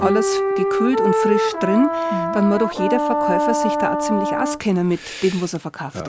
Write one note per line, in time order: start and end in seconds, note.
0.00 0.92 G4
0.92 1.53 A4
1.53 2.76 E4
2.76 4.60 D4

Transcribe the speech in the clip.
alles gekühlt und frisch drin, dann muss doch jeder Verkäufer sich da auch ziemlich auskennen mit dem, was er verkauft,